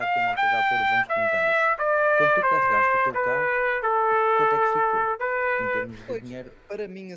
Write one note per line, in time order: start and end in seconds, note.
0.00 0.34 F5
0.36 1.05 G5
1.08 1.77 E5
1.78 2.43 D5
2.43 3.12 C5
3.14 3.82 B4
3.82 5.19 A4
5.19 5.88 B4